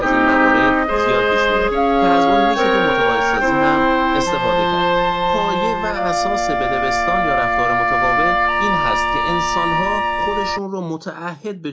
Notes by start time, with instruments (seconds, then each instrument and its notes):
0.00 bassoon C4, clarinet D#4, oboe G4, flute D#5
0.87 bassoon G#3, clarinet G#4, oboe C5
1.70 bassoon C#4, oboe C#5, flute F5
2.54 bassoon C4, clarinet A#4, flute G5
2.97 bassoon A#3
3.40 bassoon C4, clarinet E4, oboe C5
4.25 bassoon F3, clarinet F4, flute A5
5.94 bassoon A#3, oboe D5, flute F5
8.47 flute A#5